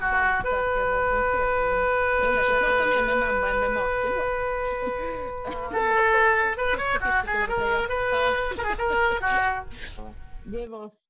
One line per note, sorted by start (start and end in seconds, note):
0.00 0.44 F#4
0.44 5.69 B4
5.72 6.57 A4
6.57 6.77 B4
6.77 6.99 C#5
7.00 7.22 F#4
7.26 7.48 G#4
7.48 7.88 A#4
7.88 8.54 B4
8.57 8.63 A#4
8.63 8.74 G#4
8.78 9.20 A#4
9.20 9.64 F#4